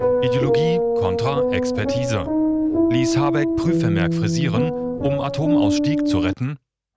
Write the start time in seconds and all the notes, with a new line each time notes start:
0.00 B3
0.45 A#3
1.34 B3
1.84 C#4
2.26 D#4
2.74 E4
3.63 E3
4.54 B3
5.00 C#4
5.43 D4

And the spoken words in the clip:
Ideologie kontra Expertise. Ließ Habeck Prüfvermerk frisieren, um Atomausstieg zu retten?